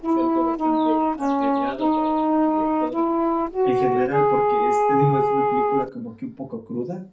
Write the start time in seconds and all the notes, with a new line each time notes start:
0.00 E4
0.56 D#4
1.15 C#4
1.75 D#4
2.90 E4
3.50 F#4
4.08 G#4